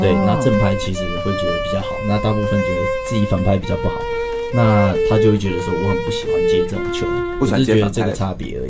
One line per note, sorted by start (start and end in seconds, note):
0.00 0.90 C5
0.94 1.81 D5
1.81 3.60 C5
3.62 4.51 A#4
4.52 4.92 C5
4.92 5.37 A4
5.43 6.25 A#4
6.25 6.70 A4
6.74 7.64 F4